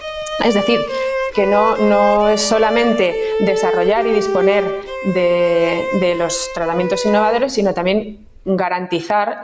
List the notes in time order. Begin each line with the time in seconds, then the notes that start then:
0.00 D#5
0.44 D5
0.87 C5
1.33 B4
1.74 C5
2.20 D5
3.10 A4
3.95 G4
4.86 C5
6.60 B4